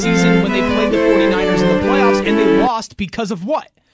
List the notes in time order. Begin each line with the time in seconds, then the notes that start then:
0.00 F3 C4 A4 F5
0.46 G#3 B3 B4 E5
0.69 D5
0.90 A3 E4 A4 C5
1.12 G3
1.33 F#3 D4 D5
1.58 C5
1.80 G3 G4 B4
2.23 A3 C#4 E4 A4
2.49 G3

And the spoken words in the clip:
season when they played the 49ers in the playoffs and they lost because of what?